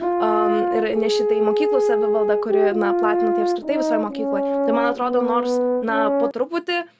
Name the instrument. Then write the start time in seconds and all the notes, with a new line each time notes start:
horn
0.00 F4
0.92 G#4
2.49 G4
2.70 F4
3.62 D#4
4.08 C#4
4.99 B3
5.86 C#4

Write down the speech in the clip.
um, ir neši tai į mokyklų savivaldą, kuri, na, platina tai apskritai visoje mokykloje. Tai man atrodo, nors, na, po truputį,